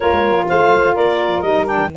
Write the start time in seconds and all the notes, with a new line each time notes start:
0.00 A#3 F4 A#4 C#5
0.48 A3 C5 F5
0.93 A#3 A#4 D5
1.41 G3 D#4 D#5
1.65 D4 G5